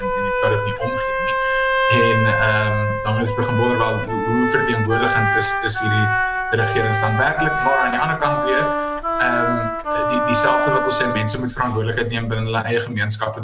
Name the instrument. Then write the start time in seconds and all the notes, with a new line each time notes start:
oboe
0.00 B4
0.80 C5
3.25 B4
4.07 A4
4.88 G4
5.73 F#4
6.56 G4
7.35 F#4
8.19 D4
9.01 E4
9.83 D4